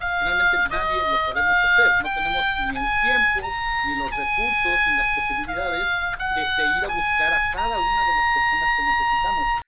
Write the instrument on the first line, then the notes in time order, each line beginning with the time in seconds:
oboe
0.00 F5
0.70 D#5
1.34 F5
2.03 G5
2.75 G#5
3.42 A#5
4.12 G#5
5.47 F5
6.18 F#5
6.88 G#5
7.56 A#5